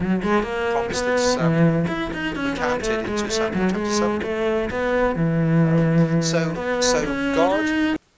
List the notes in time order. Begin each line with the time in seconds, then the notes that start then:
0.00 F#3
0.22 G#3
0.43 A#3
0.93 B3
1.39 E3
1.87 E4
2.13 D#4
2.35 C#4
2.57 B3
2.80 A3
3.06 G#3
3.29 A3
3.53 F#3
3.73 G#3
4.22 A3
4.70 B3
5.15 E3
6.55 B3
7.05 C#4
7.50 D#4